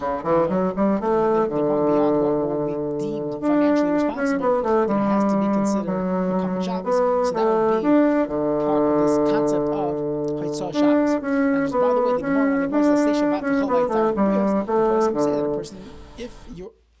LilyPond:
\new Staff \with { instrumentName = "bassoon" } { \time 4/4 \tempo 4 = 123 d8 e8 fis8 g8 a4 d4~ | d2. d'4~ | d'8 cis'8 b8 a8 g2 | fis2 b4 a4 |
d'4 d2.~ | d2 d'4 cis'4 | b4 cis'4 d'4. cis'8 | b8 a8 g4 a4 d4 | }